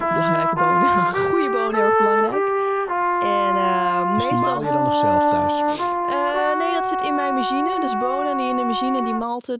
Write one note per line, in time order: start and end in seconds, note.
0.00 0.56 E4
0.56 1.13 F4
1.13 1.71 G4
1.72 2.29 A4
2.32 2.88 G4
2.88 4.61 F4
4.62 5.77 D4
5.78 6.33 F4
6.33 9.22 F#4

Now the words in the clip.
Belangrijke bonen. goede bonen heel erg belangrijk. En eh, Dus die meestal. maal je dan nog zelf thuis? Eh, nee, dat zit in mijn machine. Dus bonen die in de machine, die malt het.